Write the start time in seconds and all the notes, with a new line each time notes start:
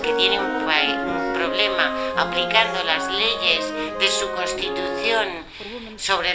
0.00 A#3 A#4 F#5
0.06 C#4
0.35 C4 D#4
0.71 C#4 F4 G#4 F5
1.08 F#4 A#4
1.42 G#4 C5 D#5
1.77 C4
2.14 F3 F5
2.52 C#5
2.86 C#3 F#5
3.18 G#3 D#5
3.54 D#4 C5
3.71 A#4
3.87 G#4 C5
4.24 F#4
4.59 C#3 F4 G#4 C#5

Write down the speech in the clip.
que tiene un, un problema aplicando las leyes de su constitución sobre